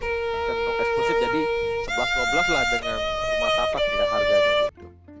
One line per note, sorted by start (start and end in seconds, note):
0.01 1.87 A#4
1.87 2.81 F5
2.81 3.75 D#5
3.77 4.69 D5